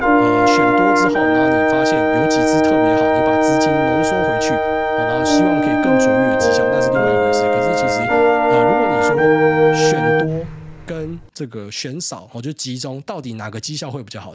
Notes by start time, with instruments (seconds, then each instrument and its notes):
0.00 tuba D4, trombone F4, horn A#4, trumpet F5
1.10 tuba D#4, trombone D#4, trumpet G5
5.26 tuba D4
5.82 tuba C4, horn C5
6.39 tuba A#3
6.94 tuba G#3, trumpet F5
8.07 tuba A#3, trombone D4, horn A#4
9.15 tuba D#3, trombone A#3, trumpet G5